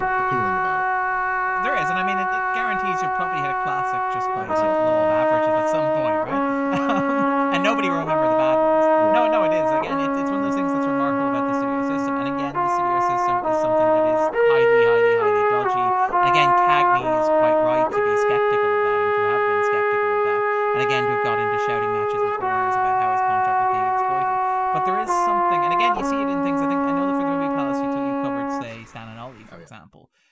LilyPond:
\new Staff \with { instrumentName = "trombone" } { \time 4/4 \tempo 4 = 67 fis'1~ | fis'4 dis'2 cis'4~ | cis'4 dis'2 cis'4~ | cis'2 f'4 dis'4 |
ais'4 gis'8 fis'8 f'4 dis'4 | gis'1~ | gis'4 fis'2. | f'4 cis'2. | }